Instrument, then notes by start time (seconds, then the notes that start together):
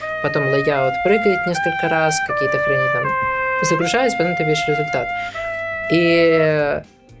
trumpet
0.00 D#5
0.75 F5
1.53 G5
2.28 D5
3.04 C5
3.79 F5
5.34 E5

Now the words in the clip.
потом layout прыгает несколько раз, какие-то хрени там загружаются, потом ты видишь результат. И